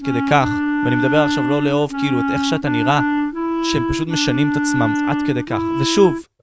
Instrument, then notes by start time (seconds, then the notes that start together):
clarinet
0.00 C#4
0.39 D4
1.89 C#4
2.61 D4
3.32 E4
4.06 D4
5.46 E4